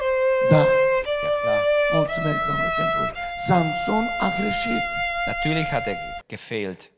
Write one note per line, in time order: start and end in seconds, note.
0.00 1.03 C5
1.05 2.07 D5
2.07 3.11 E5
3.15 6.21 F5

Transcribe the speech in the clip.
Da. Ja klar. Mulțumesc, Domnule, pentru voi. Samson a greșit. Natürlich hat er gefehlt.